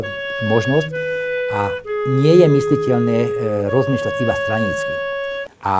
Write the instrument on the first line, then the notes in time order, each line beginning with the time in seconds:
clarinet
0.02 C#5
0.90 B4
1.84 G#4
3.65 C#5